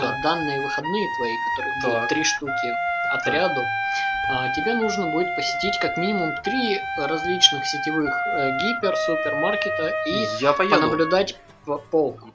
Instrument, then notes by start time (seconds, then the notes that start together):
trumpet
0.00 G#5
0.83 A#5
1.59 G#5
2.46 F5
3.23 G5
4.81 F5
6.43 G5
8.04 F5
8.82 D#5
10.41 C#5